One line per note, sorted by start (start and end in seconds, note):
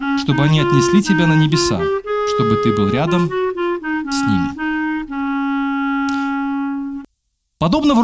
0.00 0.25 C#4
0.28 0.53 D#4
0.55 1.03 F4
1.03 1.49 D#4
1.49 1.74 F4
1.76 2.01 G4
2.04 3.04 G#4
3.04 3.27 F4
3.27 3.52 F#4
3.54 3.79 F4
3.80 4.03 D#4
4.03 4.53 C#4
4.54 5.05 D#4
5.08 7.05 C#4